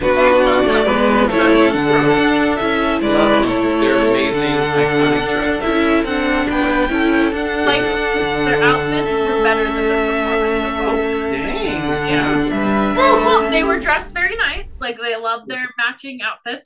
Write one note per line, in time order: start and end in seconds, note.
0.00 0.65 B3
0.00 0.85 D4
0.00 0.85 F#4
0.00 0.42 B4
0.42 1.28 D5
0.65 0.86 A3
0.85 1.29 G#3
0.85 1.30 B3
0.85 1.28 B4
1.28 1.74 A3
1.28 1.71 E4
1.28 3.00 A4
1.28 1.72 C#5
1.71 2.17 D3
1.71 2.58 D4
1.71 2.56 F#5
2.17 2.60 D4
2.56 3.00 C#4
2.56 4.33 E4
2.56 2.99 E5
3.00 3.44 G#3
3.00 3.46 B4
3.00 3.45 D5
3.45 4.31 A3
3.45 6.47 A4
3.45 4.33 C#5
4.31 5.16 D3
4.31 5.63 D4
4.31 5.60 F#5
5.16 5.60 D4
5.60 6.04 C#4
5.60 6.07 E4
5.60 6.04 E5
6.04 6.47 C4
6.04 6.89 D4
6.04 6.49 F#5
6.47 6.89 B3
6.47 6.91 B4
6.47 7.33 G5
6.89 7.32 C#4
6.89 7.32 E4
6.89 12.53 A4
7.32 8.18 D4
7.32 9.06 D4
7.32 9.05 F#5
8.21 9.06 D3
9.05 11.64 A3
9.05 11.64 C#4
9.05 11.64 E5
11.64 12.50 D3
11.64 13.37 D4
11.64 12.50 F#5
12.50 12.95 G3
12.50 12.96 B4
12.50 13.79 E5
12.96 13.83 A3
12.96 13.60 A4
13.37 13.80 C#4
13.60 13.81 G4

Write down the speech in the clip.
They're still going. They're still going strong. Love them. They're amazing, iconic dressers. Support them still. Good Like, girl. Their outfits were better than their performance. That's all. oh, I'm gonna say. dang. Yeah. Well, they were dressed very nice. Like they loved their matching outfits.